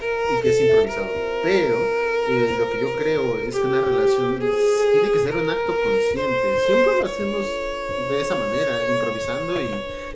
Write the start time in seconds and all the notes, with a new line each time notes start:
0.00 A#4
0.43 A4
0.87 A#4
3.52 G4
4.40 G#4
5.30 A#4
6.16 C5
7.05 C#5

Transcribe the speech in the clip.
y que es improvisado. Pero eh, lo que yo creo es que una relación tiene que ser un acto consciente. Siempre lo hacemos de esa manera, improvisando y,